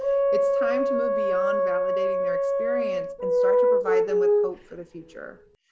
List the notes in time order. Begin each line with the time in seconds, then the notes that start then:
0.00 C#5
3.18 B4
3.84 A4
4.06 G#4